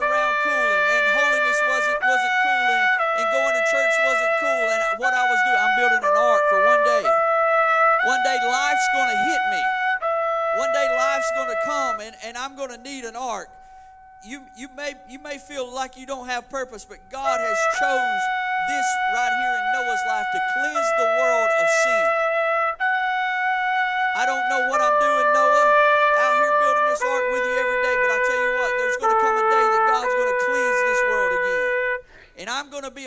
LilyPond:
\new Staff \with { instrumentName = "trumpet" } { \time 4/4 \tempo 4 = 60 d''2 fis''4 e''4~ | e''4 fis''4 d''4 e''4 | fis''2 e''2 | fis''1~ |
fis''4~ fis''16 e''8 fis''2~ fis''16~ | fis''8. e''2 fis''4~ fis''16~ | fis''8. d''2~ d''16 b'4~ | b'4 a'4 b'2 | }